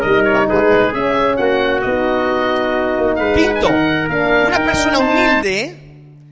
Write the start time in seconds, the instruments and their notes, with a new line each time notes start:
0.00 tuba G3, horn D#4, trumpet A#4, oboe D#5
0.24 oboe C#5
0.48 tuba G#3, trumpet G#4, oboe B4
0.92 horn C#4, tuba C#4, oboe E5
1.36 tuba A#3, trumpet F#4, oboe F#5
1.81 tuba B3, horn D#4, oboe D#5
2.97 tuba A#3
3.15 tuba G#3, trumpet B4, oboe F5
3.41 oboe F#5
3.55 oboe G#5
3.64 tuba D#3, trumpet A#4, oboe F#5
4.08 tuba A#3, horn D4, oboe F5
4.52 tuba D#4, horn D#4, oboe G5
4.76 tuba D4
4.97 tuba C4, trumpet C5, oboe A5